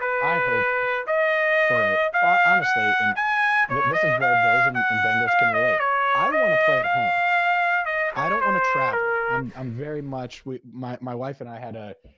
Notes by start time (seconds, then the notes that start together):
0.00 B4
1.06 D#5
2.13 F5
2.61 F#5
3.15 G#5
3.68 C#5
3.92 D#5
4.20 F5
4.74 F#5
5.27 F5
5.53 D#5
5.79 C#5
6.31 D#5
6.83 F5
7.85 D#5
8.16 C#5
8.40 C5
8.92 A#4